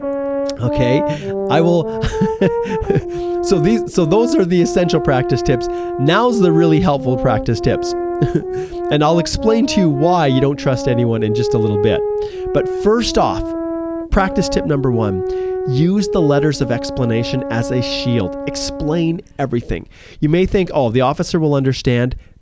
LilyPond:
\new Staff \with { instrumentName = "horn" } { \time 4/4 \tempo 4 = 100 cis'4 d'4 g4 a8 a'8 | ais'8 a'16 g'16 f'4. e'4 f'8~ | f'2~ f'8 g'4 c'8~ | c'8 f'4. fis'8 f'8 dis'8 cis'8 |
dis'8 f'8 e'8 cis'4 gis'4.~ | gis'8 fis'4 e'2 cis'8~ | cis'8 fis'2 gis'4 cis'8~ | cis'1 | }